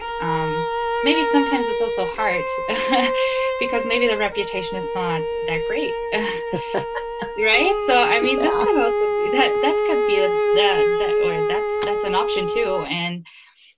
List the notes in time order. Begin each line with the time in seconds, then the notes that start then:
0.00 A#4
2.16 C5
4.30 A#4
7.50 G#4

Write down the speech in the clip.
um, maybe sometimes it's also hard because maybe the reputation is not that great right so i mean yeah. this can also be that that could be that that or that's that's an option too and